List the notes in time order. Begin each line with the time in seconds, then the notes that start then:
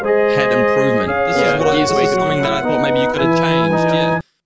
0.00 G#3 G#4 C5
0.06 D#5
1.06 C#4 C#5 F5
1.34 B3
1.59 A#3 F#4 F#5
1.87 G#3
2.12 F#3
2.42 E4
2.61 B3 D#4 B4
3.16 E3 E4 G#5
3.71 D#4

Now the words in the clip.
had improvement this Yeah, is what i this is something that i thought maybe you could have changed Yeah. yeah